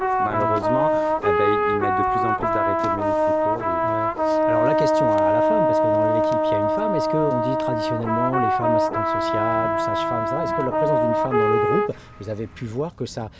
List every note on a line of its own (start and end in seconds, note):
0.00 0.30 F#4
0.32 0.62 E4
0.62 1.21 D#4
1.22 1.80 G#4
1.80 2.40 F#4
2.41 2.99 E4
2.99 3.58 D#4
3.59 4.16 E4
4.16 8.03 D#4
8.05 8.32 E4
8.32 8.61 F#4
8.61 8.91 D#4
8.92 10.70 E4
10.70 11.30 D#4
11.30 11.90 G#4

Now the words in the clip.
malheureusement, eh ben, ils mettent de plus en plus d'arrêtés municipaux. Et... Ouais. Alors la question à la femme, parce que dans l'équipe il y a une femme, est-ce qu'on dit traditionnellement les femmes assistantes sociales ou sages-femmes, etc. Est-ce que la présence d'une femme dans le groupe, vous avez pu voir que ça,